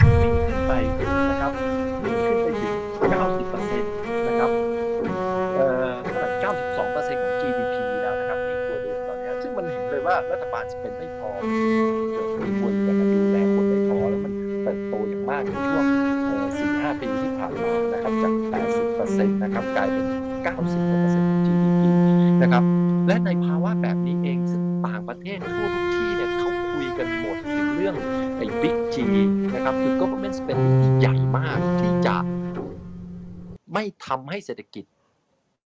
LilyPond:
\new Staff \with { instrumentName = "double bass" } { \time 4/4 \tempo 4 = 59 ais8 c'8 cis'8 c'8 ais8 gis8 fis8 gis8 | ais4 fis4 b2~ | b2.~ b16 a8.~ | a16 g2. cis'8.~ |
cis'16 d'8 c'8 ais8 a8 ais8 g8 c'8.~ | c'16 f2.~ f8.~ | f4 f'4. e'8 d'8 c'8 | ais8 g8 c'4 c4 f4 | }